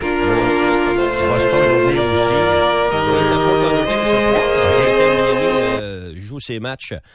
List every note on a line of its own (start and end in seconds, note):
0.00 0.96 A#3
0.00 0.95 D4
0.00 1.94 F4
0.00 0.97 A#4
0.95 1.92 A3
0.95 2.89 F4
0.95 1.94 C5
1.94 2.91 A#3
1.94 3.85 A#4
1.94 2.91 D5
2.91 3.86 D#3
2.91 3.86 G4
2.91 5.80 D#5
3.85 4.35 G#3
3.85 5.80 G#4
3.85 5.78 C5
4.38 4.83 A#3
4.83 5.80 C4